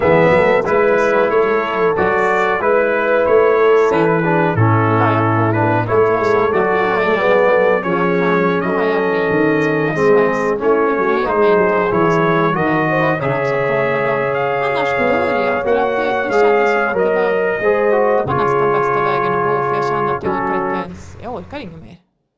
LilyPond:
<<
  \new Staff \with { instrumentName = "trumpet" } { \time 4/4 \tempo 4 = 92 e''4 b'4 cis''4 d''4 | b'4 cis''4 b'4 a'4~ | a'8 b'8 cis''4 d''2 | cis''4~ cis''16 dis''2~ dis''8.~ |
dis''16 cis''4 c''4 cis''4 dis''8.~ | dis''16 e''4.~ e''16 f''2 | fis''4 f''4 dis''2 | cis''2. a'4 | }
  \new Staff \with { instrumentName = "horn" } { \time 4/4 gis'8 a'8 b'4 a'2 | b'4. a'4 gis'8 e'4~ | e'4 a'2 gis'8 a'8 | gis'4~ gis'16 a'2 gis'8.~ |
gis'16 e'8 fis'8 gis'2 ais'8 c''16~ | c''16 cis''2.~ cis''8.~ | cis''2. c''4 | gis'2. fis'4 | }
  \new Staff \with { instrumentName = "trombone" } { \time 4/4 b4 e'2 fis'4 | e'2~ e'8 d'8 cis'4~ | cis'8 d'8 e'4 fis'8. a16 b4 | cis'2.~ cis'16 c'8.~ |
c'16 cis'4 dis'4 e'4 fis'8.~ | fis'16 gis'2.~ gis'8. | fis'4 gis'4 ais'4 gis'8 fis'8 | f'2. cis'4 | }
  \new Staff \with { instrumentName = "tuba" } { \time 4/4 e8 fis8 gis4 a4 fis4 | gis4 a4 e4 a,4~ | a,4 a8 gis8 fis2 | f4~ f16 fis4 dis4 gis8.~ |
gis16 a4 gis8 fis8 e4 dis8.~ | dis16 cis2~ cis8. b4 | ais4 gis4 fis4 gis4 | cis2. fis4 | }
>>